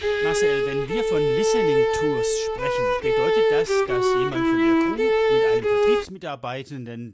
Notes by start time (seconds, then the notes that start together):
0.01 G#4
0.88 A4
2.58 B4
3.02 A4
3.67 G4
3.88 F#4
4.34 E4
4.97 A4
5.62 G#4